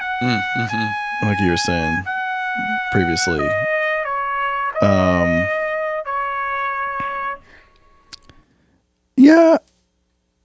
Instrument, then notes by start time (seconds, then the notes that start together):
trumpet
0.00 F#5
0.68 G#5
2.04 F#5
3.38 D#5
4.04 C#5
4.74 D#5
6.04 C#5